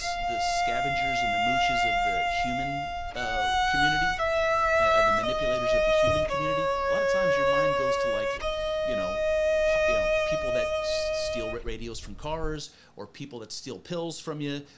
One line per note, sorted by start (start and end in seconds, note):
0.00 3.14 F5
3.14 4.18 F#5
4.18 5.22 E5
5.22 6.27 D#5
6.28 8.39 C#5
8.40 11.56 D#5